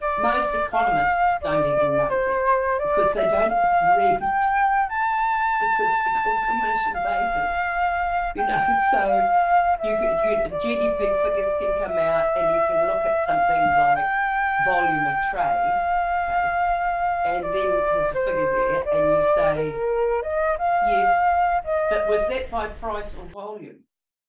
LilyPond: \new Staff \with { instrumentName = "flute" } { \time 4/4 \tempo 4 = 86 d''4 f''4 d''4 c''4 | d''8 e''8 f''4 g''4 a''4~ | a''2 f''2 | g''4 f''4 e''4 d''4~ |
d''4 e''2 f''4 | g''2 f''2~ | f''4 d''4 c''4 d''4 | ais'4 dis''8 f''4. dis''4 | }